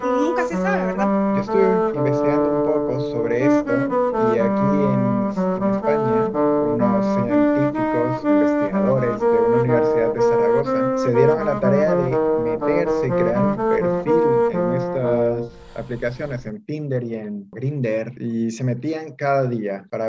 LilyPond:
\new Staff \with { instrumentName = "bassoon" } { \time 4/4 \tempo 4 = 124 b4 fis4 g4 a4 | d2. d'8 cis'8 | b8 a8 g2 fis8 g8 | a4 d4 g4 d'4 |
dis'4 d'4 g8 gis8 ais4 | dis4 ais4 c'4 ais8 gis8 | g8 f8 dis4 d8 dis8 f8 g8 | a8 f8 ais4 f4 ais,4 | }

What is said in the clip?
nunca se sabe, ¿verdad? Yo estoy investigando un poco sobre esto y aquí en, en, España unos científicos, investigadores de una universidad de Zaragoza se dieron a la tarea de meterse y crear un perfil en estas aplicaciones en Tinder y en Grinder y se metían cada día para